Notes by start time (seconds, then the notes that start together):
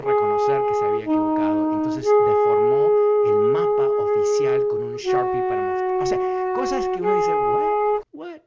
0.00 G#4
1.01 D#4
2.01 G#4
5.01 F#4
6.99 G#4